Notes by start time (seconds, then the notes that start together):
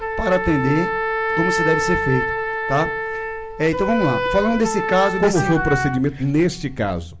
0.00 A4
3.72 B4
4.63 A4
5.35 G4
5.54 F#4